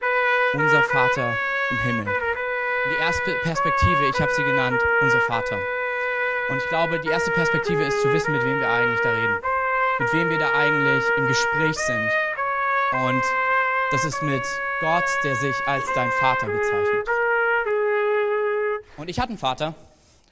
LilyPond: \new Staff \with { instrumentName = "trumpet" } { \time 4/4 \tempo 4 = 102 b'4 ais'8 b'8 cis''4. b'16 ais'16 | b'2 cis''4 b'4 | ais'4 b'2. | ais'4 gis'4 ais'2 |
c''4 ais'2. | dis''4 cis''4 c''2 | cis''2. c''4 | gis'4 ais'4 gis'2 | }